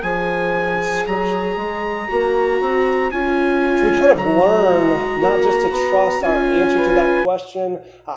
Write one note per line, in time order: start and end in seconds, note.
0.00 1.06 F3
0.00 2.07 G#4
0.00 6.72 C#5
0.00 1.06 G#5
1.06 1.56 F#3
1.06 3.11 A#5
1.56 2.08 G#3
2.07 2.60 A#3
2.07 3.11 F#4
2.60 3.12 C4
3.11 4.15 C#4
3.11 4.15 F4
3.11 4.14 G#5
4.16 4.68 F#3
4.16 6.23 F#4
4.16 6.22 A#5
4.69 5.19 G#3
5.19 5.70 A#3
5.70 6.20 B3
6.20 7.23 C#4
6.20 7.25 F4
6.20 7.25 G#5
6.75 7.25 B4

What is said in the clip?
and it's Scripture. So we kind of learn not just to trust our answer to that question, uh,